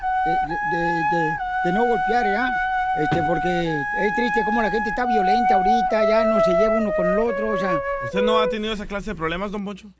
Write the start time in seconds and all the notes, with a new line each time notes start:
0.00 F#5
0.48 G#5
1.37 F#5
3.64 G#5
5.01 F#5
5.89 E5
6.79 D#5
7.26 C#5
8.12 B4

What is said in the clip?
de, de, de- de- de no golpear, ¿ya? Este, porque es triste como la gente está violenta ahorita, ya no se lleva uno con el otro, o sea. ¿Usted no ha tenido esa clase de problemas, don Poncho?